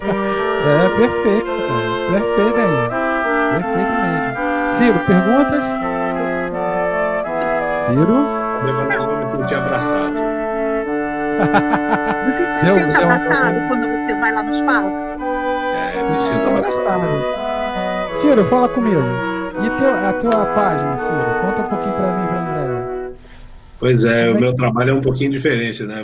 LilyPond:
<<
  \new Staff \with { instrumentName = "flute" } { \time 4/4 \tempo 4 = 83 d''2 c''4 d''4 | e''4 f''2 e''4~ | e''4 d''4 e''8 d''8 cis''4~ | cis''4 d''4 e''4 fis''4~ |
fis''1~ | fis''4 g''4 fis''8 e''8 dis''4 | e''8 dis''8 cis''2 b'4 | gis'4 a'4 gis'4 fis'4 | }
  \new Staff \with { instrumentName = "oboe" } { \time 4/4 ais'2 c''4 ais'8 a'8 | g'4 a'4 g'2 | a'8 gis'8 a'4 gis'4 e'4~ | e'4 fis'4 a'2~ |
a'1~ | a'4 b'4 cis''4 b'4~ | b'2 ais'4 fis'4 | e'4 fis'4 e'2 | }
  \new Staff \with { instrumentName = "clarinet" } { \time 4/4 g'4 f'2. | e'8 d'8 c'4 d'4 c'4~ | c'4 b8 a8 b4 a4~ | a4. d'4 cis'8 d'4~ |
d'1~ | d'2 cis'4 fis'4 | b4 gis'4 fis'8 e'8 dis'4 | b1 | }
  \new Staff \with { instrumentName = "bassoon" } { \time 4/4 g8 a8 ais4 a4 ais4 | c'8 ais8 a4 b4 c'4 | f2 e4 a4~ | a4 fis8 d8 a4 d4~ |
d1 | d'4 b4 ais4 b8 a16 b16 | gis8 fis8 e4 fis4 b,4 | e4 dis4 e4 b,4 | }
>>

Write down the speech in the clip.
é perfeito, é perfeito, Ainha. Perfeito mesmo. Ciro, perguntas? Ciro? Saber quando é que eu vou me sentir abraçado. Você se deu, sente deu, abraçado quando você vai lá no espaço? É, me sinto abraçado. Ciro, fala comigo. E teu, a tua página, Ciro? Conta um pouquinho para mim e para a Andréia. Pois é, o meu trabalho é um pouquinho diferente, né?